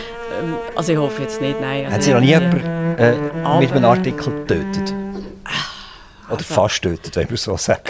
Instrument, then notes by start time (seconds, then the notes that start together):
cello
0.00 A#3
0.72 A3
1.86 G3
2.22 F3
2.61 E3
2.98 D3
3.32 E3
3.70 F#3
4.08 D3
4.48 G3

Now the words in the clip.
ähm, also ich hoffe jetzt nicht, nein. Also Hat Sie noch nie jemanden äh, mit einem Artikel getötet? Oder also, fast tötet, wenn man so sagt.